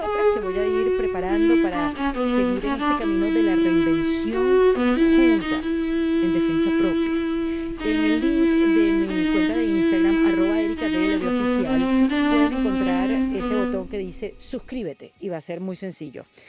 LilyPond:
\new Staff \with { instrumentName = "viola" } { \time 4/4 \tempo 4 = 139 gis'4 fis'2 e'4 | d'8 cis'8 b4 cis'8 d'8 e'4~ | e'2 fis'4 b8 e'8~ | e'8 dis'8 e'2.~ |
e'2 dis'4 e'4~ | e'4 dis'4 e'2~ | e'4 dis'4 b4 c'4 | d'4 c'2 b4 | }